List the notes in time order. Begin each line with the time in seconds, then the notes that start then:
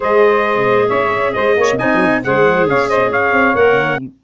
0.00 G#3 G#4 C5 D#5
0.88 C#4 C#5 E5
1.33 G#3 C5 D#5
1.56 A#3 C#5
1.76 C4 D#4 D#5 G#5
2.23 G#3 G#4 C5 F#5
2.67 C#4 C#5 F5
2.89 C5 D#5
3.09 C#5 F5
3.32 C4
3.54 A#3 A#4 F#5